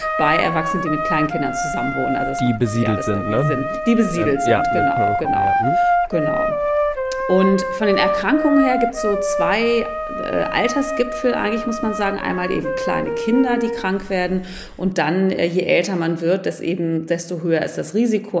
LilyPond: \new Staff \with { instrumentName = "flute" } { \time 4/4 \tempo 4 = 138 dis''4 cis''4 dis''4 f''4~ | f''2 dis''2~ | dis''2 f''2 | g''4 f''4 dis''4 d''4 |
c''2 d''4 dis''4 | f''8 dis''8 d''4 dis''2~ | dis''1 | cis''4 c''4 ais'2 | }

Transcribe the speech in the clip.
bei Erwachsenen, die mit kleinen Kindern zusammenwohnen. Also die besiedelt sind, ne? Sind. Die besiedelt ähm, sind, ja, genau, genau, ja. hm. genau. Und von den Erkrankungen her gibt es so zwei äh, Altersgipfel eigentlich, muss man sagen. Einmal eben kleine Kinder, die krank werden. Und dann, äh, je älter man wird, das eben, desto höher ist das Risiko.